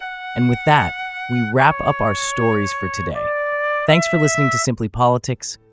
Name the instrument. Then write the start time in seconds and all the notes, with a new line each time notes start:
trumpet
0.00 F#5
1.57 C#5
3.13 D5
3.87 E5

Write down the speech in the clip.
And with that, we wrap up our stories for today. Thanks for listening to Simply Politics.